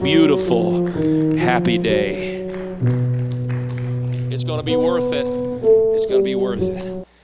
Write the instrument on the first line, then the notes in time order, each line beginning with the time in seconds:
tuba
0.00 F#3
0.46 F3
0.95 D#3
1.40 F3
1.87 F#3
2.80 B2
4.67 B3
5.62 A3
6.09 G3
6.58 F#3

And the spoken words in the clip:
beautiful, happy day. It's going to be worth it. It's going to be worth it.